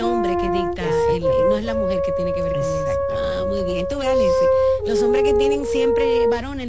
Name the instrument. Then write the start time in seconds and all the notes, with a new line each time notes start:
horn
0.00 F4
0.80 A#4
1.21 C5
1.64 C#5
4.02 C5
4.79 G#4
5.59 A#4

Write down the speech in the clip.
hombre que dicta, no es la mujer que tiene que ver con eso. Ah, muy bien. Tú veas, Alicia, los hombres que tienen siempre varones